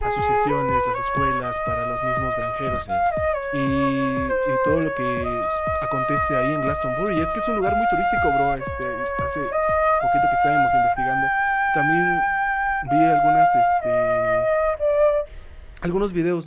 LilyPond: \new Staff \with { instrumentName = "flute" } { \time 4/4 \tempo 4 = 126 gis'4 b'4 cis''4 dis''4~ | dis''2 f''8 dis''8 cis''4~ | cis''4 c''4 cis''4 dis''4~ | dis''1 |
f''2 cis''2 | dis''4 f''2 g''4~ | g''2. f''4~ | f''4 dis''2 d''4 | }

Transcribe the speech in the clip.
asociaciones, las escuelas, para los mismos granjeros. Así es. Y, y, todo lo que acontece ahí en Glastonbury. Y es que es un lugar muy turístico, bro. Este, hace poquito que estábamos investigando. También vi algunas, este, algunos videos,